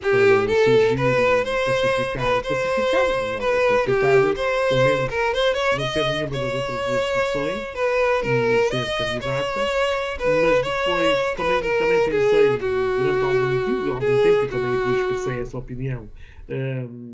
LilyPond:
\new Staff \with { instrumentName = "violin" } { \time 4/4 \tempo 4 = 124 g'4 a'4 b'4 c''4~ | c''8 b'8 c''2 b'4 | g'4 c''4. ais'8 c''8 cis''8 | dis''4 cis''2. |
b'4 ais'4 dis''4 cis''4~ | cis''4 b'4 cis''4. b'8 | ais'4 gis'4 fis'2~ | fis'4 gis'4 fis'2 | }